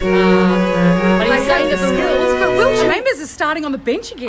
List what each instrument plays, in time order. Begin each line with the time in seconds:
0.00 cello F#3, viola F#4, violin A#4 C#5
0.46 viola G#4, violin B4
0.73 cello F3
0.96 cello F#3, violin A#4
1.22 cello G#3, violin B4
1.44 cello A#3, viola F#4, violin C#5
1.71 cello F#3
1.95 cello B3, violin D#5
2.17 violin B4
2.44 cello B2
2.67 violin A4